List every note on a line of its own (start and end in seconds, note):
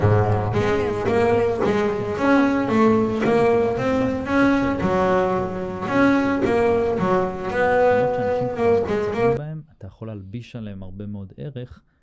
0.00 0.53 G#2
0.53 1.06 G#3
1.07 1.60 A#3
1.63 2.17 G#3
2.17 2.68 C#4
2.68 3.21 A3
3.24 3.77 A#3
3.77 4.26 C4
4.26 4.79 C#4
4.80 5.87 F#3
5.88 6.42 C#4
6.44 6.98 A#3
6.98 7.50 F#3
7.50 8.56 B3
8.56 8.83 A#3
8.87 9.13 G#3
9.13 9.37 A#3